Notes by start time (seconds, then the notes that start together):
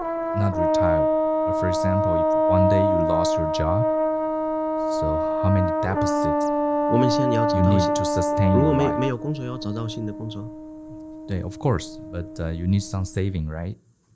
0.00 E4
0.54 D#4
5.94 D4
9.12 D#4